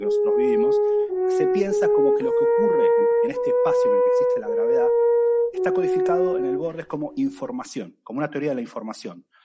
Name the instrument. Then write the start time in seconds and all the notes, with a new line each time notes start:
horn
0.00 G#4
1.09 F#4
1.66 G#4
2.21 A#4
3.32 B4
4.44 A#4
5.54 F#4